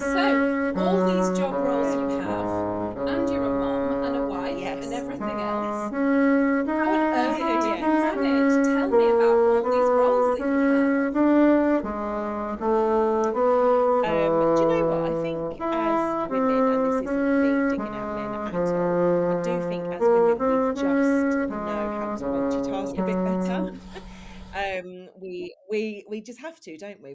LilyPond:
\new Staff \with { instrumentName = "bassoon" } { \time 4/4 \tempo 4 = 81 cis'4 fis4 cis4 gis,4 | cis2. gis4 | cis'4 dis'4 e'8 dis'8 cis'4 | ais4 b4 cis'4 d'4 |
gis4 a4 b4 e4~ | e4 e'4 c'4 cis'4 | gis4 f2 ais8 c'8 | cis'4 gis4 cis4 fis4 | }